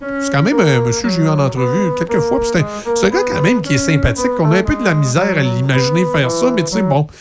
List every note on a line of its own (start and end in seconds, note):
0.00 0.50 C#4
0.50 1.02 A#3
1.02 1.54 F#3
1.54 2.06 B3
2.08 2.56 A#3
2.56 2.82 G#3
2.84 3.10 A#3
3.10 3.61 B3
3.64 4.15 C#4
4.15 4.41 B3
4.42 4.63 A3
4.63 5.14 G#3
5.15 5.67 F#3
5.71 6.21 B3
6.21 6.70 E3
6.70 6.96 F#3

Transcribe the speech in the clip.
c'est quand même un monsieur j'ai eu en entrevue quelques fois. C'est un, gars quand même qui est sympathique. On a un peu de la misère à l'imaginer faire ça, mais tu sais, bon,